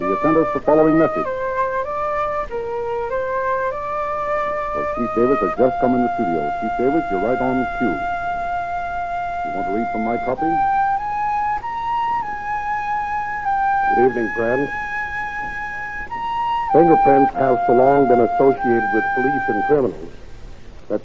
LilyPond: \new Staff \with { instrumentName = "flute" } { \time 4/4 \tempo 4 = 97 d''4 dis''4 c''4 d''4 | ais'4 c''4 d''2 | dis''4 f''2.~ | f''1~ |
f''8. g''4 gis''4 ais''4 gis''16~ | gis''4.~ gis''16 g''4 gis''4~ gis''16~ | gis''2 ais''4 g''4 | f''2 g''2 | }